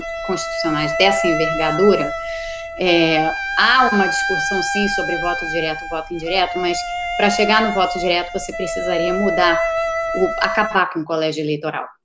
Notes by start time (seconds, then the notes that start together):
0.00 E5
2.83 G5
6.25 F5
8.51 E5